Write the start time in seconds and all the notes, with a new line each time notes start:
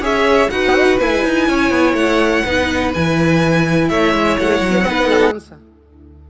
0.00 C#4 G#4 C#5 E5
0.49 D#4 F#4 B4 F#5
1.00 E4 G#5
1.24 D#4
1.48 C#4 C#5
1.70 B3
1.93 A3 F#5
2.44 B3 D#4 B4
2.94 E3 E4 G#5
3.88 A3 C#5 E5
4.13 G#3
4.38 A3 F#5
4.60 F#3
4.85 B3 D#4 B4
5.08 A4